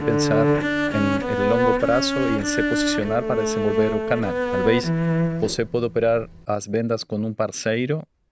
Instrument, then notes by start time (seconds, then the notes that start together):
cello
0.00 D3
0.61 D4
0.91 C#4
1.20 B3
1.80 C#4
2.41 D4
3.03 A3
4.23 B3
4.83 E3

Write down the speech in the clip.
pensar em, em longo prazo e em se posicionar para desenvolver o canal. Talvez você pode operar as vendas com um parceiro,